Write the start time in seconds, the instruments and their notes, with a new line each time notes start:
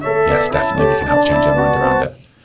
0.00 tuba A3, trombone A4, horn C#5, trumpet E5
0.27 tuba B3, horn D5
0.51 tuba C#4, trombone E4, horn E5, trumpet A5
0.76 tuba A3, trombone G4, horn C#5
1.02 trombone D4, tuba D4, horn D5
1.31 trombone E4
1.53 tuba B3, trombone F#4
1.79 horn C5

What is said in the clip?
yes, definitely we can help change their mind around it.